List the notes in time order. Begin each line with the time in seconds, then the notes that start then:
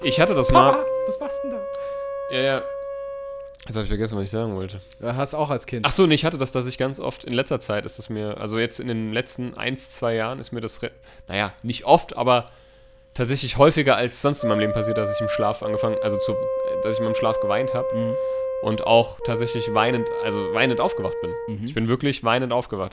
0.00 C5
1.19 C#5
3.59 C5
14.38 D5
15.61 C5
19.19 A#4